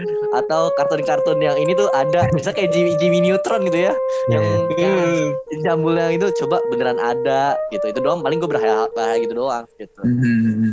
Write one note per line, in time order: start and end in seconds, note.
0.00 0.49 G#4
0.49 0.97 C#5
0.97 2.46 C5
2.52 3.47 D5
3.47 5.45 C5
5.47 7.44 A#4
7.44 7.69 D#5
7.72 7.94 D5
7.94 8.18 C5
8.19 8.44 A#4
8.44 8.91 A4
8.91 9.41 A#4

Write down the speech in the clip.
atau kartun-kartun yang ini tuh ada misalnya kayak Jimmy, Jimmy Neutron gitu ya Iya, yang, iya. yang Hmm. jambul yang itu coba beneran ada gitu itu doang paling gue berhayal, berhayal gitu doang gitu Hmm.